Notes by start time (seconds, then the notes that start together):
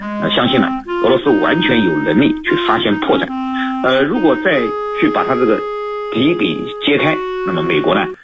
0.00 G#3
0.41 C4
0.85 F4
1.21 D#4
2.44 F4
2.87 D#4
3.04 C#4
3.26 C4
4.09 D#4
4.48 G#4
6.94 F#4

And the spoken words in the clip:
呃，相信呢，俄罗斯完全有能力去发现破绽。呃，如果再去把它这个底给揭开，那么美国呢，